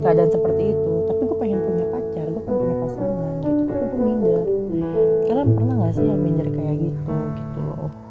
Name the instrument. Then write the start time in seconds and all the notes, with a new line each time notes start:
tuba
0.00 A3
2.47 B3
2.97 C#4
3.43 D4
3.70 C#4
3.99 B3
4.20 A3
4.44 G3
4.69 E3
4.93 A3
5.44 A2
5.94 D3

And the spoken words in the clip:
keadaan seperti itu tapi gue pengen punya pacar gue pengen punya pasangan gitu tapi gue minder. Kalian pernah nggak sih yang minder kayak gitu gitu loh?